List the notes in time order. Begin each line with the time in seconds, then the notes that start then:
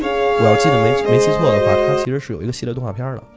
0.00 C#4 G#4 C#5 F5
1.03 G#3 C5 D#5
1.56 F#4